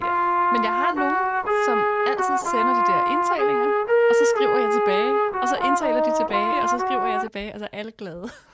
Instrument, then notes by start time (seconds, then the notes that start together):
trombone
0.00 F4
0.96 F#4
1.46 G#4
2.17 F#4
2.44 F4
3.38 G#4
3.87 A#4
4.35 G#4
5.32 F#4
5.59 F4
5.81 D#4
6.31 F4
6.79 F#4